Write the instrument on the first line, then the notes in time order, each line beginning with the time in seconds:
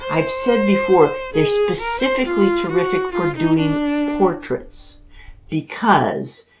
violin
0.00 C5
1.32 G#4
1.78 A#4
1.99 C5
2.25 F4
2.69 F#4
3.11 F4
3.35 D#4
3.56 D4